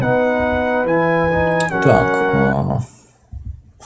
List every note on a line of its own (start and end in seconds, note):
0.00 0.84 B3
0.00 0.86 D#4
0.00 1.69 B4
0.00 0.86 F#5
0.84 1.68 E3
0.84 1.28 E4
0.84 1.70 G#5
1.29 1.69 D#4
1.69 2.53 F#3
1.69 2.53 C#4
1.69 2.53 A#4
1.69 2.53 F#5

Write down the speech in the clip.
Так.